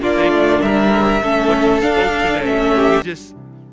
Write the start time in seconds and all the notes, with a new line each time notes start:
0.00 A#3 D4 F4 D5
0.29 A3
0.61 G3 A#4 E5
1.22 A3 C#4 A4
1.81 D4 F5
2.41 A3 C#4 E5
2.74 G4